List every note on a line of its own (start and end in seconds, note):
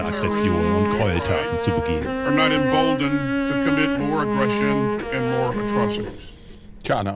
0.00 1.00 G#3
1.01 2.01 A#3
2.05 3.00 C4
3.00 3.99 C#4
3.99 4.99 G#3
5.01 5.51 A#3
5.53 6.03 G#3